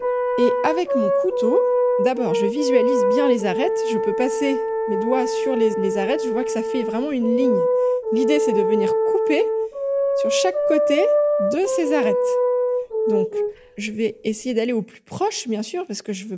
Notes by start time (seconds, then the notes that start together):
0.00 B4
0.85 C#5
1.29 B4
2.14 A#4
2.54 B4
3.39 A4
7.20 B4
8.02 A4
9.72 C#5
10.53 D5
11.63 C5
11.82 B4
12.90 A4
13.31 G#4